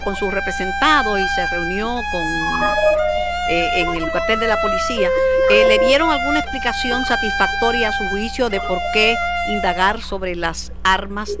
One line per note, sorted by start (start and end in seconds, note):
0.00 1.96 G5
1.96 2.96 G#5
2.97 3.97 F5
3.99 4.96 E5
4.96 5.96 C5
5.98 6.46 F5
6.46 8.46 G5
8.50 10.00 F5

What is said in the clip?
con sus representados y se reunió con eh, en el cuartel de la policía. Eh, ¿Le dieron alguna explicación satisfactoria a su juicio de por qué indagar sobre las armas